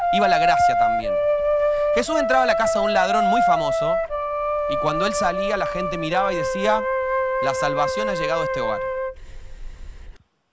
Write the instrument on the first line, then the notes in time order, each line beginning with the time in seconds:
flute
0.00 F5
1.02 D5
2.05 E5
3.06 F5
3.55 E5
4.09 D5
6.10 C5